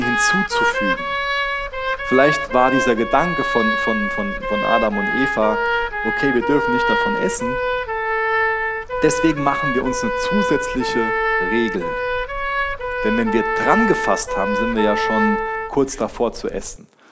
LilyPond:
\new Staff \with { instrumentName = "oboe" } { \time 4/4 \tempo 4 = 122 gis'4 ais'8 c''8 cis''4. c''8 | cis''4 c''4 cis''2~ | cis''4 c''4 gis'4 ais'4 | gis'4 ais'2 b'4 |
a'2 b'4 cis''4 | b'2 a'2 | b'4 cis''4 b'4 a'4~ | a'4 b'4 a'2 | }